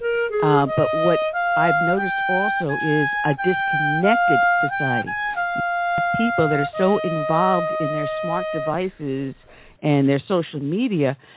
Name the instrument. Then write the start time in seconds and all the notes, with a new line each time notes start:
clarinet
0.00 A#4
0.30 G#4
0.65 D#5
1.32 F5
1.96 G5
2.68 G#5
3.36 G5
4.02 F5
4.69 G5
5.06 G#5
5.35 F5
6.73 D#5